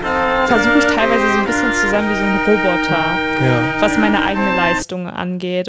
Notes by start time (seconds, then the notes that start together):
0.00 C4 D#4 A4 F5
0.51 A#3 D4 A#4
0.97 C4 G4 C5 D#5
1.44 D4 F4 A#4 F5
1.92 D#4 G5
2.89 D#3
3.42 D#4
3.86 D4
4.33 C4 C5 A5